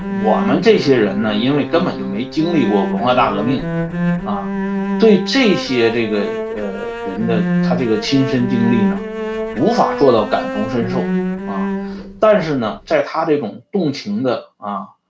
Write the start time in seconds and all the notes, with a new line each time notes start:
0.00 G3
0.60 C3
2.38 G3
2.99 C3
3.29 D3
3.60 E3
3.91 F3
4.19 G3
5.37 C4
5.66 A#3
5.96 A3
6.60 A#3
7.19 F3
7.82 A#3
8.07 A3
8.38 G3
8.96 A3
9.58 B3
10.18 C4
10.79 F#3
11.37 G3